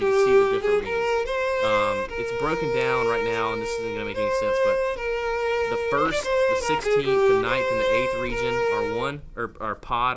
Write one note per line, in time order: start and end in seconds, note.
0.00 0.62 G4
0.62 0.82 G#4
0.85 1.25 A#4
1.25 2.08 C5
2.09 4.14 A#4
4.14 4.96 C5
4.96 5.97 A#4
5.97 6.07 C5
6.11 6.21 D5
6.23 6.61 C5
6.61 6.81 A#4
6.83 7.04 G#4
7.04 7.46 G4
7.46 8.29 C5
8.29 9.12 A#4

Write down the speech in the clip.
You can see the different regions. Um, it's broken down right now, and this isn't going to make any sense, but the first, the 16th, the 9th, and the 8th region are one, or, or pod